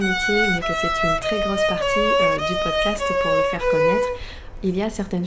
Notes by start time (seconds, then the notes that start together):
0.00 F#5
0.61 E5
1.21 D#5
1.81 C#5
2.38 D#5
2.98 C#5
3.59 B4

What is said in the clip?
métier, mais que c'est une très grosse partie euh, du podcast pour le faire connaître, il y a certaines